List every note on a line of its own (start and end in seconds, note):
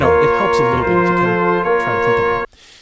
0.00 0.84 A#3
0.00 2.45 F4
0.00 1.24 A#4
0.00 0.82 C#5
0.82 1.63 F3
0.82 1.63 C5
1.24 1.64 A4
1.63 2.45 A#3
1.63 2.45 A#4
1.63 2.45 C#5